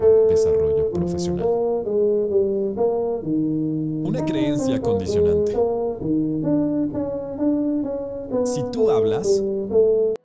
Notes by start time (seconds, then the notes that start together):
0.00 A3
0.93 F3
1.39 A#3
1.84 G#3
2.30 G3
2.77 A#3
3.22 D#3
4.17 D#4
4.37 D4
4.58 C4
4.82 A#3
5.07 G#3
5.53 A#3
6.00 D#3
6.42 D4
6.93 C#4
7.37 D4
7.83 C#4
8.31 B3
8.76 A3
9.23 G3
9.70 A3